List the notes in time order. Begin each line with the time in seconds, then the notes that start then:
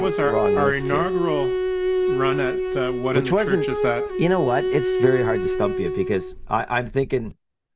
0.00 G#4
0.78 F#4
3.36 G#4
4.09 F#4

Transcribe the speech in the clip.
was our, our inaugural run at uh, what Which in wasn't- church is that? You know what? It's very hard to stump you because I, I'm thinking